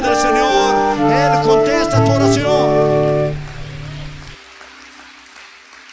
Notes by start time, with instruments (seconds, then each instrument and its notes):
0.00 tuba A#3, viola D4, saxophone D5, flute G5
0.25 tuba A3
0.49 tuba G3, saxophone A#4
0.95 tuba D3, saxophone A4, flute F5
1.42 tuba A3, flute E5
1.67 saxophone E4
1.92 tuba A2, viola C#4, saxophone A4
2.15 saxophone G4
2.38 tuba D3, viola A3, saxophone F#4, flute D5